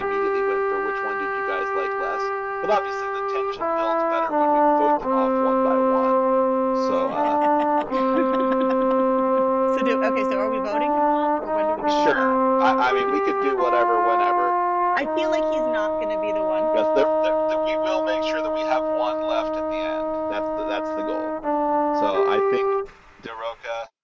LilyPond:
\new Staff \with { instrumentName = "trombone" } { \time 4/4 \tempo 4 = 84 g'1~ | g'4 e'4 d'4 c'4~ | c'2 d'4 c'4~ | c'2. d'4 |
dis'8 d'8 c'4 g'4 f'4~ | f'4 dis'2.~ | dis'1~ | dis'2 d'4 g'4 | }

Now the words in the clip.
immediately went for which one did you guys like less. But obviously the tension builds better when we vote them off one by one. So, uh, So do okay. So are we voting him off, or when do we get to do Sure. that? I, I mean, we could do whatever, whenever. I feel like he's not going to be the one. Yes, there, there, there- we will make sure that we have one left at the end. That's the that's the goal. So I think da Rocha.